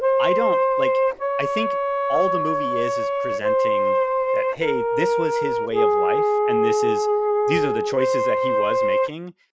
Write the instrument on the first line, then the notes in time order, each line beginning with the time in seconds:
saxophone
0.00 C5
1.18 C#5
3.42 C5
4.60 A#4
5.70 G#4
7.95 C5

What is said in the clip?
I don't like, I think all the movie is is presenting that, hey, this was his way of life. And this is, these are the choices that he was making.